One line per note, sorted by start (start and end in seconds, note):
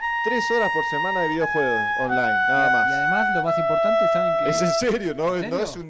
0.00 1.38 A#5
1.39 2.08 G#5
2.08 3.45 F#5
3.45 4.83 E5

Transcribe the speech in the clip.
tres horas por semana de videojuegos online, nada y, más. y además, lo más importante, ¿saben que Es en serio, no, ¿En no es un